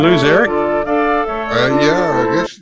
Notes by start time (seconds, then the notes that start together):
0.00 A3 E4 C#5 E5
0.22 G4 D5
0.44 D3 F4 A4
0.84 D4 A4 D5 F5
1.25 A3 C#5 E5
1.47 D5
1.65 D4 F4 A4
2.06 A3 E4 C5